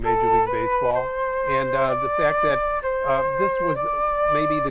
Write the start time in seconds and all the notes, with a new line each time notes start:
0.04 A4
0.46 B4
0.94 C5
1.87 D5
2.82 C5
3.75 D5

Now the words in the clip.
Major League Baseball, and uh, the fact that uh, this was maybe the